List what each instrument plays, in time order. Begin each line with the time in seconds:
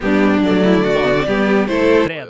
0.00 cello G3, viola B3, violin D4 G4
0.42 cello F#3, viola A3, violin D5
0.64 violin E4
0.83 cello D3, violin F#4
1.03 viola B3
1.17 viola C4
1.26 cello G3, viola B3, violin G4
1.66 cello A3, viola E4, violin A4 C5